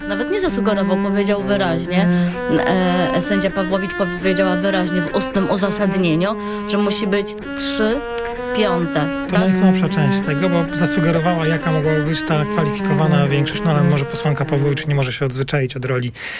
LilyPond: \new Staff \with { instrumentName = "cello" } { \time 4/4 \tempo 4 = 129 d'4 g2 c4 | f4 b4 c'4 d'8 dis'8 | f'4 d'4 dis'8 d'8 c'8 ais8 | gis8 g8 gis2. |
cis'4 ais4 b4 cis'4 | fis4~ fis16 g8. cis'4 d'4 | dis'8 d'8 c'8 d'8 dis'8 gis4 g8 | f8 dis8 gis8 f8 ais4 dis4 | }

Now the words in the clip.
nawet nie zasugerował, powiedział wyraźnie, e, sędzia Pawłowicz powiedziała wyraźnie w ustnym uzasadnieniu, że musi być trzy piąte. To najsłabsza część tego, bo zasugerowała, jaka mogłaby być ta kwalifikowana większość, no ale może posłanka Pawłowicz nie może się odzwyczaić od roli